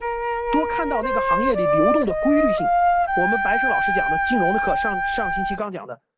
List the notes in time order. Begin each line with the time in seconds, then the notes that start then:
0.00 A#4
1.02 C5
1.53 D5
2.06 D#5
2.57 F5
3.06 G5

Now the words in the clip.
多看到那个行业里流动的规律性。我们白胜老师讲的金融的课，上上星期刚讲的，